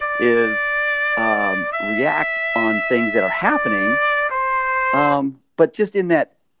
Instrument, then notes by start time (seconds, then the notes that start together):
trumpet
0.00 D5
1.72 E5
3.44 D5
4.30 C5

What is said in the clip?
is um, react on things that are happening, um, but just in that